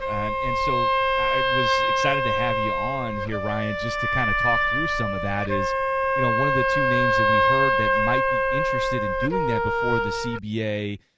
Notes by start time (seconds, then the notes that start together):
0.00 C5
3.31 D5
5.48 C5
9.30 A#4